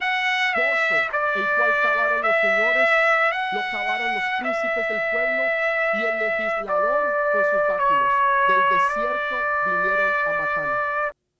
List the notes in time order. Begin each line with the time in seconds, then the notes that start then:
0.01 F#5
0.54 E5
1.12 D5
2.22 E5
3.31 F#5
4.43 E5
6.68 D5
7.78 C#5
8.88 D5